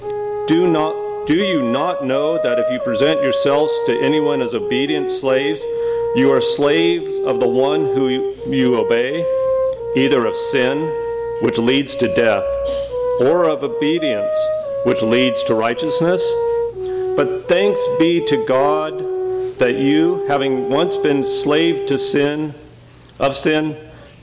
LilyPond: \new Staff \with { instrumentName = "horn" } { \time 4/4 \tempo 4 = 86 gis'2 cis''4 dis''4 | cis''4 ais'4. gis'8 fis'8 gis'8 | ais'4. gis'8 g'2 | ais'4 c''4 ais'2~ |
ais'4 cis''4. b'8 cis''8 ais'8 | dis''4 cis''4. b'8 ais'4 | fis'4 b'4 a'8 g'8 fis'4 | g'1 | }